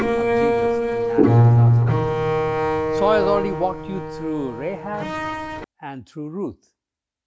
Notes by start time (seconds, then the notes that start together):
0.00 A#3
1.26 A#2
1.89 D#3
5.00 D#4